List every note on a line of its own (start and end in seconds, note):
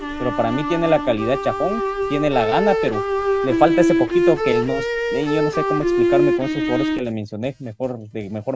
0.00 1.17 D4
1.17 2.32 G4
2.32 2.90 A4
2.93 3.48 G4
3.48 4.07 E4
4.10 4.36 F4
4.36 4.65 A4
4.66 5.25 A#4
5.25 5.53 A4
5.53 5.81 G4
5.81 6.39 F4
6.41 6.99 D#4